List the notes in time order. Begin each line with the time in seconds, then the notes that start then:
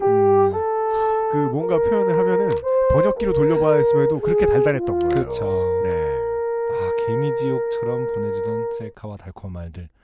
0.00 G4
0.52 A4
1.59 A#4
2.62 C5
3.17 A#4
4.19 G#4
4.73 F4
5.26 A#4